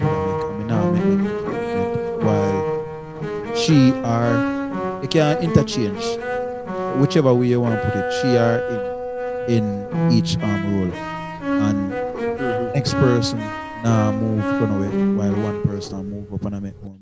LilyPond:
\new Staff \with { instrumentName = "double bass" } { \time 4/4 \tempo 4 = 121 dis4. f8 g8 gis8 ais4~ | ais8 dis2 gis8 ais8 c'8~ | c'8 cis'4 fis4 b8 a8 gis8 | ais8 b4 fis2 b8~ |
b1 | e4 e'4 dis'4 cis'4 | b8 ais8 b4 cis'4 dis'4 | c'4 cis'4 g4 gis4 | }